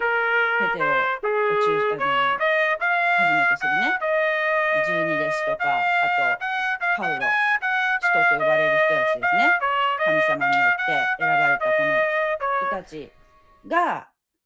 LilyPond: \new Staff \with { instrumentName = "trumpet" } { \time 4/4 \tempo 4 = 150 ais'2 c''4 gis'4~ | gis'4 cis''4 dis''4 f''4~ | f''4 fis''4 dis''2~ | dis''2 f''2 |
fis''4 f''8 fis''8 gis''4 fis''4 | f''4 dis''2 f''4 | cis''4 dis''4 f''4 fis''4 | f''4 dis''2 cis''4 | }